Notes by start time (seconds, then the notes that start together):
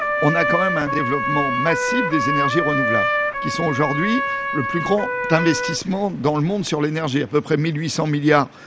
0.00 D5
0.86 C#5
1.68 B4
2.10 C#5
2.50 D5
3.33 C#5
4.97 B4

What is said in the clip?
on a quand même un développement massif des énergies renouvelables, qui sont aujourd'hui le plus grand investissement dans le monde sur l'énergie, à peu près 1800 milliards